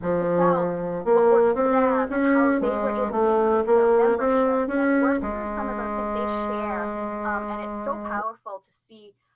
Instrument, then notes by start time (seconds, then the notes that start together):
bassoon
0.01 F3
1.05 A#3
1.54 C4
2.10 C#4
2.61 G#3
3.11 A3
3.66 A#3
4.19 C4
4.67 C#4
5.22 G#3